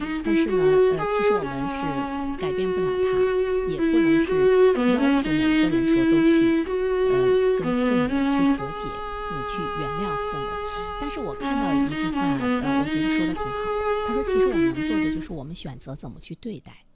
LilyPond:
\new Staff \with { instrumentName = "viola" } { \time 4/4 \tempo 4 = 126 dis'8 e'8 fis'4 gis'4 cis'4~ | cis'4 fis'2. | e'4 fis'4 b8 cis'8 dis'4 | e'2 fis'2 |
b4 cis'4 gis'2~ | gis'1 | cis'4 dis'8 cis'8 b8 cis'8 dis'4 | gis'2 fis'8 e'8 dis'4 | }